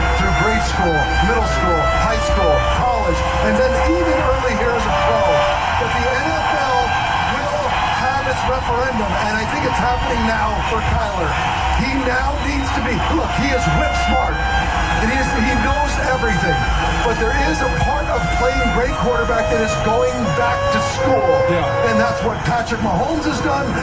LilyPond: \new Staff \with { instrumentName = "violin" } { \time 4/4 \tempo 4 = 86 f''4 g''4 e''4 d''4 | c''2. d''4 | g''2. gis''4 | ais''1~ |
ais''2. f''4~ | f''8 g''8 gis''2 g''4 | gis''2 f''4 dis''4~ | dis''4 cis''4 c''4 cis''4 | }